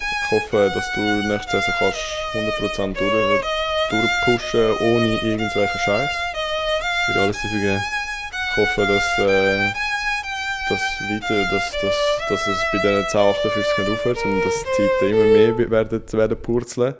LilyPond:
\new Staff \with { instrumentName = "violin" } { \time 4/4 \tempo 4 = 123 gis''4 fis''2 f''4 | dis''2 cis''4 dis''4 | f''4 dis''2 f''4~ | f''4 dis''4 f''4 gis''4~ |
gis''4 fis''4 f''4 g''4 | gis''4 g''2 f''4 | d''4 e''2 d''4~ | d''4 ais'4 c''4 a'4 | }